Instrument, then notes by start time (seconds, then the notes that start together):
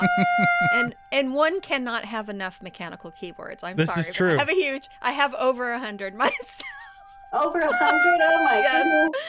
trumpet
0.00 F5
0.88 G5
7.70 F5
8.18 G5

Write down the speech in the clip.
and and one cannot have enough mechanical keyboards. I'm this sorry. Is true. I have a huge. I have over a hundred myself. Over a hundred? Oh my yes. goodness!